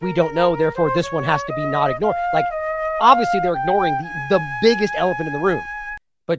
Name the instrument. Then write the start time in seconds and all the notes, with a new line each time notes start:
flute
0.01 A#4
0.75 C5
1.01 C#5
1.48 D#5
2.02 F5
2.50 D#5
3.00 F5
3.52 G5
4.02 G#5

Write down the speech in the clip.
we don't know, therefore this one has to be not ignored. Like obviously they're ignoring the the biggest elephant in the room. But